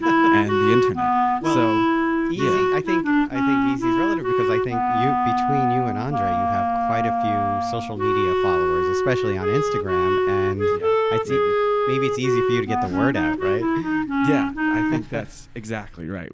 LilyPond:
\new Staff \with { instrumentName = "clarinet" } { \time 4/4 \tempo 4 = 128 e'4 fis'4 b4 e'4~ | e'4 fis'4 e'8 d'8 cis'4 | e'4 fis'4 b2~ | b4 ais2.~ |
ais4 fis'2. | gis'4 fis'4. gis'8 a'4 | gis'2 fis'4 b8 cis'8 | dis'8 fis'8 e'8 dis'8 cis'4 dis'4 | }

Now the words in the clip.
and the internet. Well, so Easy, yeah. I think. I think easy is relative because I think you between you and Andre, you have quite a few social media followers, especially on Instagram, and Yeah, I'd see- maybe. maybe it's easy for you to get the word out, right? Yeah, I think that's exactly right.